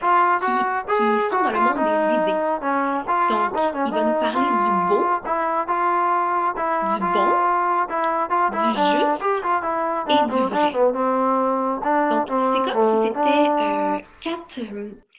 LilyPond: \new Staff \with { instrumentName = "trombone" } { \time 4/4 \tempo 4 = 137 f'4 fis'4 gis'4 fis'8 f'8 | dis'2 cis'4 f'4 | dis'8 cis'8 dis'4 f'2 | e'4 f'2 e'4 |
f'2 e'4 f'8 e'8 | d'4 g'8 f'8 e'4 d'8 c'8 | d'8 b8 c'2 d'4 | c'4 a4 d'2 | }